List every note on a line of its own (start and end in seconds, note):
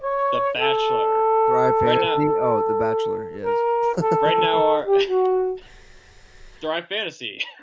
0.00 0.55 C#5
0.55 3.41 A4
3.41 3.96 A#4
3.98 4.81 A4
4.83 5.05 G4
5.05 5.60 F#4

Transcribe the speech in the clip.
The Bachelor. Thrive Right now- Fantasy. oh, The Bachelor. Yes. Right now, our Thrive Fantasy